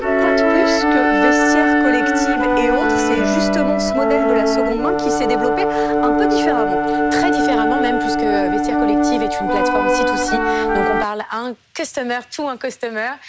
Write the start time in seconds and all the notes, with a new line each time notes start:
0.00 C#4 F#4 A4 E5
0.40 E4
0.79 D4 F#5
1.97 C#4
2.38 B3 B4
2.78 A3
3.15 G3 E5
3.94 A3 C#4 A4
4.75 D3 D4 F#5
8.70 D4
9.45 B3 B4
10.26 A3 F#4
10.67 G4